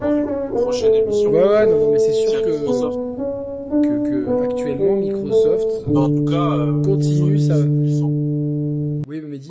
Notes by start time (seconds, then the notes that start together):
0.00 D4
0.25 C#4
0.54 B3
0.80 A3
1.06 G#3
1.60 A3
2.66 B3
3.17 C#4
3.70 D4
4.26 B3
4.78 G3
5.29 A3
5.86 D3